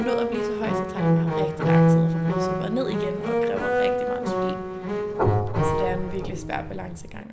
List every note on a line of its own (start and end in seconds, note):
0.00 0.32 A#3
0.32 0.65 G#3
0.67 0.99 F#3
0.99 1.29 E3
1.29 1.61 D#3
1.64 2.28 E3
2.28 2.92 F#3
2.92 3.24 G#3
3.24 3.57 A#3
3.58 4.23 B3
4.23 4.87 F#3
4.87 5.20 G#3
5.23 5.56 G#2
5.57 6.22 D#3